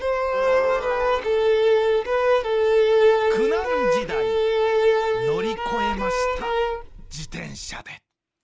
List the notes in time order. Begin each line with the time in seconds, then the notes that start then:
0.00 C5
0.81 B4
1.23 A4
2.05 B4
2.43 A4
3.64 B4
4.09 A4
5.56 A#4
5.98 B4
6.40 A#4